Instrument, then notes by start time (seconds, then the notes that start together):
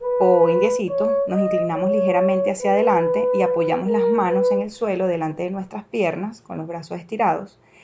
horn
0.00 B4
0.87 C#5
1.29 D#5
1.72 C#5
2.59 B4
3.85 A#4
4.27 B4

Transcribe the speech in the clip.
o indiecito, nos inclinamos ligeramente hacia adelante y apoyamos las manos en el suelo delante de nuestras piernas con los brazos estirados.